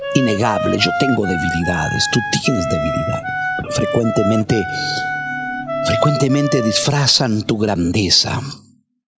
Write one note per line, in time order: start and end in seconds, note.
0.00 0.39 C#5
0.39 0.78 D#5
0.78 1.18 F5
1.22 1.61 F#5
1.61 2.42 G#5
2.43 3.22 E5
3.22 3.63 F#5
3.66 4.02 D5
4.02 4.42 E5
4.48 5.66 F#5
5.66 6.27 E5
6.27 6.88 D5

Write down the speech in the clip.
innegables. Yo tengo debilidades, tú tienes debilidades, pero frecuentemente, frecuentemente disfrazan tu grandeza.